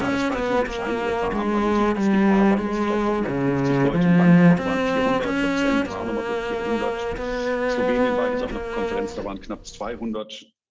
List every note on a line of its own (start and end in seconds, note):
0.00 0.33 C#4
0.33 0.65 B3
0.66 1.31 A#3
1.32 1.95 G#3
1.95 2.58 G3
2.58 3.23 G#3
3.28 3.92 C#3
3.92 4.57 F3
4.57 5.22 C4
5.24 5.85 C#4
5.85 7.16 A#3
7.17 8.47 B3
8.50 9.16 A#3